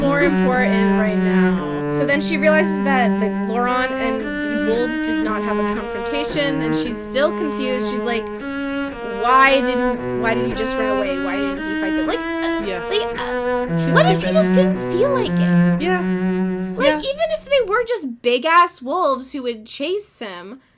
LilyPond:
\new Staff \with { instrumentName = "cello" } { \time 4/4 \tempo 4 = 114 e8 fis8 g4 fis4 d4 | g2. c'4 | d'4 dis'4 gis4 ais4 | dis4 gis2. |
cis'4 ais4 b4 b,4 | c'4 cis'4 dis'4 e'4 | ais4 b4 e4 fis4 | b,4 f4 fis2 | }